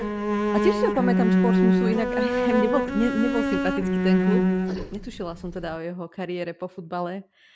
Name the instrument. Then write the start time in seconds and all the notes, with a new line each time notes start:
cello
0.00 G#3
0.98 F#3
1.93 B3
2.88 C#4
3.81 F#3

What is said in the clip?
A tiež si ho pamätám z Portsmouthu, inak aj nebol, ne, nebol sympatický ten klub. Netušila som teda o jeho kariére po futbale,